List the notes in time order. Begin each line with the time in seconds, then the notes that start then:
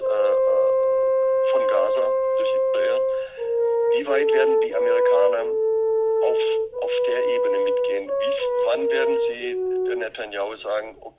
0.00 C5
3.37 A#4
4.04 A4
4.70 B4
5.38 A4
6.72 B4
8.05 C#5
8.38 B4
8.69 A#4
9.39 F#4